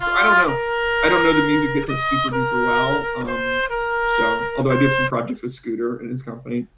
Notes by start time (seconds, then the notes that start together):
0.00 F4
0.47 A#4
1.87 D#5
2.31 A#4
3.27 C5
3.69 A#4
4.68 C5